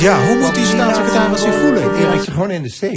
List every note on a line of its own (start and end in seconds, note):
0.00 0.43 G3
0.00 0.45 G4
0.00 0.46 A#4
0.00 0.89 D5
0.46 0.90 F#3
0.46 2.25 D4
0.46 0.90 A4
0.89 1.34 G3
0.89 1.35 G4
0.89 1.33 A#4
1.33 1.79 D3
1.33 1.81 F#4
1.33 1.78 A4
1.79 2.25 G3
1.79 2.25 G4
1.79 2.24 A#4